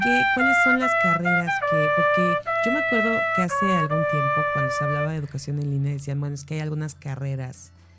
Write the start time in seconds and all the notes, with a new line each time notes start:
0.00 G5
0.38 F5
0.80 E5
1.24 F5
1.46 G5
1.61 D5
2.45 E5
3.49 C#5
3.89 D5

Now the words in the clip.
¿Qué, ¿Cuáles son las carreras que.? Porque yo me acuerdo que hace algún tiempo, cuando se hablaba de educación en línea, decían, bueno, es que hay algunas carreras